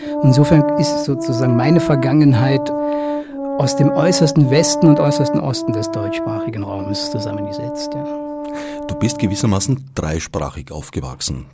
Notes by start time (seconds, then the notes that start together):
0.00 D4
1.07 E4
2.18 D4
3.27 C#4
4.35 D4
5.46 E4
6.54 D4